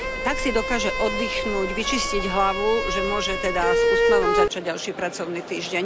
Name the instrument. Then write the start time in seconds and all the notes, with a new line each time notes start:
viola
0.00 C5
1.83 C#5
3.62 A#4
4.22 G#4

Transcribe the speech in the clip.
tak si dokáže oddychnúť, vyčistiť hlavu, že môže teda s úsmevom začať ďalší pracovný týždeň.